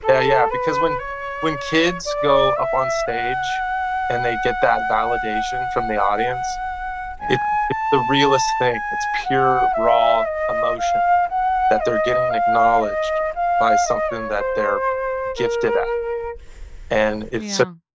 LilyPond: \new Staff \with { instrumentName = "flute" } { \time 4/4 \tempo 4 = 117 a'4 b'4 cis''2 | d''4 e''4 fis''2~ | fis''1~ | fis''2 gis''4 a''4~ |
a''4 gis''4 fis''4 e''4 | dis''4 f''4 fis''4 dis''4 | f''4 dis''4 f''4 dis''8 cis''8 | c''2 ais'2 | }